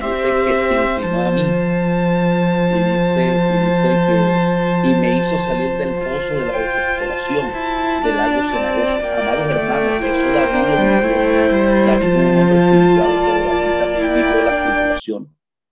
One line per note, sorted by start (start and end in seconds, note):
0.00 1.00 C4
0.00 1.01 G4
0.00 8.01 C5
0.00 1.01 E5
1.01 6.01 F3
1.01 10.00 F4
1.01 6.51 A5
6.01 7.51 F4
6.52 7.00 G5
7.00 9.00 A5
7.53 8.02 E4
8.02 8.52 D4
8.02 10.01 D5
8.52 9.00 C4
9.00 9.50 A#3
9.00 12.00 G5
9.53 10.02 A3
10.00 10.77 A#3
10.00 10.50 E4
10.00 13.01 C5
10.51 11.01 D4
10.77 11.01 G3
11.01 11.50 A3
11.01 12.02 E4
11.50 12.00 G3
12.00 13.01 F3
12.00 13.97 F4
12.00 14.00 A5
13.03 15.00 A#3
13.03 15.00 D5
13.97 14.47 E4
13.97 15.00 G5
14.49 14.99 D4